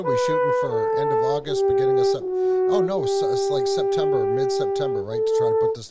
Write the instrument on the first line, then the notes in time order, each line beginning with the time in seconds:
horn
0.02 B4
0.69 A4
1.46 G4
2.20 F#4
2.90 G4
5.08 A4